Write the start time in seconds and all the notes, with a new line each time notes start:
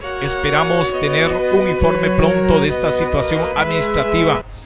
0.00 A#3 F#4 C#5 F#5
0.90 B3 D#5
1.32 B4
1.79 F#3 C#5
2.22 A#4
2.68 B3 B4 D#5
3.12 A#3
3.55 G#3 G#4 E5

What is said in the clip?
Esperamos tener un informe pronto de esta situación administrativa.